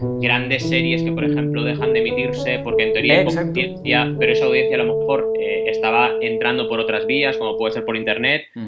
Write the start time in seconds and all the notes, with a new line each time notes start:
0.00 B2
0.60 E3
1.19 D3
1.77 A3
2.08 B3
2.37 C#4
2.68 A3
2.99 D3
3.24 E3
3.54 F#3
3.84 D3
4.16 A3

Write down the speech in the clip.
grandes series que, por ejemplo, dejan de emitirse porque en teoría hay audiencia, pero esa audiencia a lo mejor eh, estaba entrando por otras vías, como puede ser por internet,